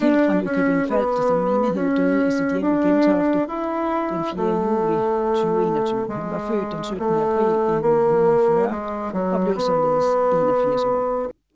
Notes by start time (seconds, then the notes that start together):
0.00 D4
0.44 C#4
0.89 B3
1.74 C#4
2.61 D4
3.47 E4
4.36 A3
6.08 G#3
6.99 A3
7.81 A#3
8.70 G#3
9.12 F#3
9.55 B3